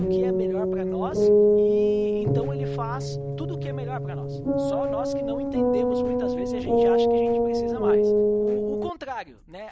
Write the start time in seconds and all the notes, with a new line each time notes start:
0.00 F#3
1.14 G#3
2.26 C#3
4.44 C#4
5.54 B3
6.68 A#3
7.78 G#3